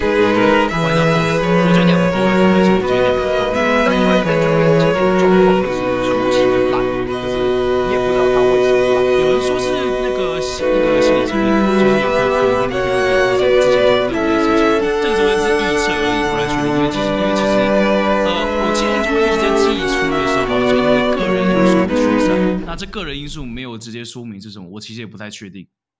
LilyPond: <<
  \new Staff \with { instrumentName = "violin" } { \time 4/4 \tempo 4 = 85 b'4 e''4 cis''2 | dis''4 e''8 dis''8 cis''4. b'8~ | b'2 dis''2~ | dis''2. b'4 |
e''2 fis''4 d''4 | e''4 fis''2. | d''2 e''2 | fis''8 e''8 d''4 cis''4 b'4 | }
  \new Staff \with { instrumentName = "violin" } { \time 4/4 gis'8 ais'8 b'2 ais'4 | b'2. ais'4 | fis'2 b'2~ | b'2. fis'4 |
b'2 cis''4 b'4 | a'1 | b'2. a'8 g'8 | fis'2~ fis'8 e'8 dis'4 | }
  \new Staff \with { instrumentName = "viola" } { \time 4/4 dis'4 gis'2 fis'4~ | fis'4 b4 gis'4 fis'4 | dis'2 fis'2~ | fis'2. dis'4 |
e'8 fis'8 g'4 fis'2 | e'4 d'2.~ | d'2. cis'4~ | cis'4 b4 ais4 b8 dis'8 | }
  \new Staff \with { instrumentName = "cello" } { \time 4/4 gis4 e4 f4 fis4 | b8 ais8 gis8 fis8 e4 fis4 | b,1~ | b,2. a4 |
g4 b4 ais4 b4 | cis'4 d'2 d4 | g2 gis4 a4 | ais4 b4 fis4 gis8 fis8 | }
>>